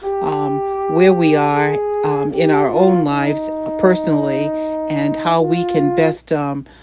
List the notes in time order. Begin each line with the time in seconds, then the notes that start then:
0.02 G4
1.52 G#4
2.33 G4
2.68 F4
3.08 D#4
5.38 F4